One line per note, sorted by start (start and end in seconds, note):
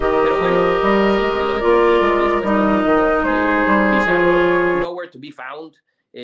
0.00 0.39 D#3
0.00 1.61 G4
0.00 3.25 A#4
0.00 1.60 D#5
0.39 0.79 F3
0.82 1.21 G3
1.21 1.61 G#3
1.60 2.01 A#3
1.60 2.42 F4
1.60 2.41 D5
2.01 2.41 G#3
2.43 2.83 G3
2.43 4.05 D#4
2.43 3.23 D#5
2.84 3.23 D#3
3.23 3.63 G#3
3.23 4.85 G#4
3.23 4.04 C5
3.67 4.06 G3
4.05 4.85 F3
4.05 4.85 F4
4.05 4.85 C#5